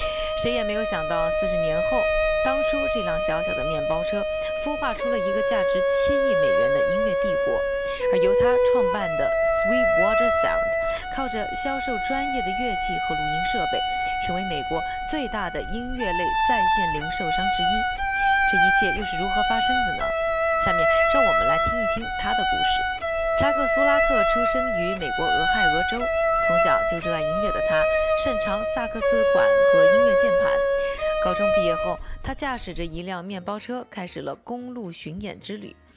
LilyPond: \new Staff \with { instrumentName = "violin" } { \time 4/4 \tempo 4 = 60 dis''1~ | dis''4 cis''2. | b'4 e''2 fis''4~ | fis''1 |
a''4 fis''4 g''4 fis''4 | e''2 fis''4 e''4~ | e''4 fis''4 e''4 dis''4~ | dis''4 cis''2 dis''4 | }